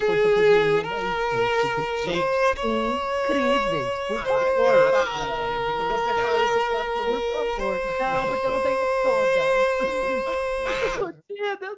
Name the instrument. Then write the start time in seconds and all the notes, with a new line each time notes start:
violin
0.00 G#4
0.83 A#4
2.13 C5
2.56 C#5
4.24 C5
5.05 A#4
7.59 C5